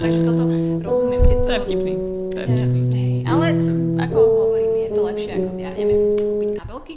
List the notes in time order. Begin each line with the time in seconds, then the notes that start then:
0.00 E3
0.86 B3
1.66 F#3
2.47 B2
3.27 E3
4.11 A3
4.89 G#3
5.34 F#3
5.76 G#3